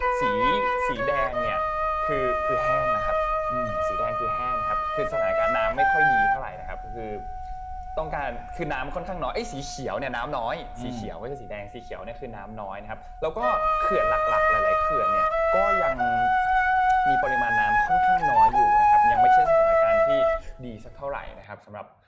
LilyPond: \new Staff \with { instrumentName = "flute" } { \time 4/4 \tempo 4 = 94 b'4. cis''8 dis''2~ | dis''1 | e''4 g''4 fis''2~ | fis''1~ |
fis''1~ | fis''4 dis''2. | e''4 fis''2 gis''4 | fis''8 gis''16 a''16 gis''4 fis''8 e''4. | }